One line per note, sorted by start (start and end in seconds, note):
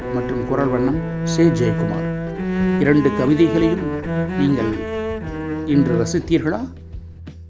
0.00 0.91 B2
0.91 2.34 E3
2.37 2.85 F#3
2.86 3.30 G#3
3.30 3.77 A3
3.79 4.03 D3
4.05 4.29 E3
4.29 4.49 F#3
4.49 4.73 G#3
4.74 5.21 A3
5.21 5.69 D#3
5.72 6.20 E3